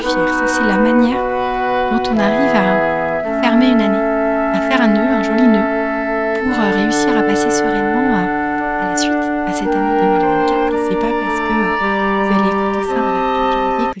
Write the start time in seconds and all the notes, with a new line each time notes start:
0.00 B3 D#4 F#4 B4
1.07 B2 F#4 B4 F#5
2.13 E3 B3 G#4 E5
3.22 A3 C#4 A4
6.44 D3 D4 F#5
8.58 D4
9.63 A#3 A#4 G5
10.21 C5
10.71 D5 A#5
11.24 A3
11.79 G3 G4
12.85 C4 D#5 A5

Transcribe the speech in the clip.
fier. Ça, c'est la manière dont on arrive à fermer une année, à faire un nœud, un joli nœud pour, heu, réussir à passer sereinement à la suite, à cette année 2024 et c'est pas parce que, heu, vous allez écouter ça un 24 janvier que